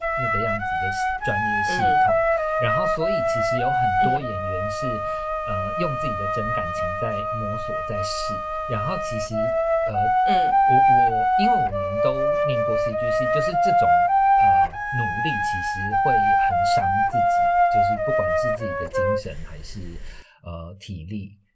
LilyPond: \new Staff \with { instrumentName = "flute" } { \time 4/4 \tempo 4 = 100 e''4 fis''4 gis''4 fis''8 e''8 | dis''4 e''4 fis''4 dis''4~ | dis''1~ | dis''2.~ dis''8 e''8~ |
e''8 fis''4 g''4 fis''4 d''8~ | d''4. dis''4 f''4 g''8~ | g''8 gis''2 g''4 f''8 | g''8 f''4. dis''4 cis''8 c''8 | }